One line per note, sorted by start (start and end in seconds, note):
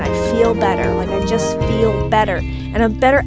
0.00 0.54 G#3
0.00 0.55 D#4
0.00 0.53 G#4
0.00 0.53 C5
0.53 0.80 A#3
0.53 1.07 D4
0.53 1.05 F4
0.53 1.05 A#4
0.80 1.06 G#3
1.05 1.35 G3
1.05 2.12 D#4
1.05 1.84 A#4
1.05 1.58 D#5
1.35 1.60 D#3
1.59 2.12 G#3
1.59 2.12 C5
1.87 2.14 G#4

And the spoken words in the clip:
I feel better. Like, I just feel better. And I'm a better